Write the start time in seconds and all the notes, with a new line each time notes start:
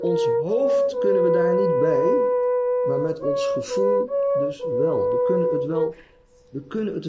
0.00 A#4
0.47 C#5
0.92 B4
3.19 C#5
3.67 B4
4.07 C#5
4.59 B4
5.71 A#4